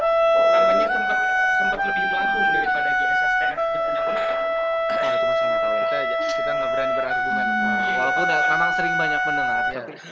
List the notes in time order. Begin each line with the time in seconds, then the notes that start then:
0.00 E5
0.87 F#5
1.76 G5
2.64 F#5
3.55 E5
7.07 F#5